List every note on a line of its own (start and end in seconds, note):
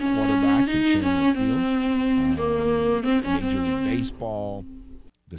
0.00 0.67 C#4
0.67 1.01 D#4
1.02 1.34 C#4
1.34 2.36 C4
2.37 3.03 A#3
3.03 3.20 C4
3.24 3.40 C#4
3.40 4.08 C4